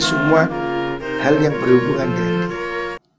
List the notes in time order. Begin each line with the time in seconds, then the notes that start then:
0.00 D#3 A3 C4 F4
0.47 C#3 A#3 F4 A#4
1.00 C3 D#4 A#4 C5
1.26 A4
1.48 A#2 F4 A#4 C#5
2.00 F3 A4 C5
2.49 A#3 A#4 C#5